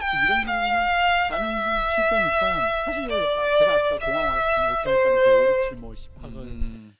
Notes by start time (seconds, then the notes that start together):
0.00 G5
0.47 F5
1.31 E5
3.09 D5
4.01 E5
4.85 C5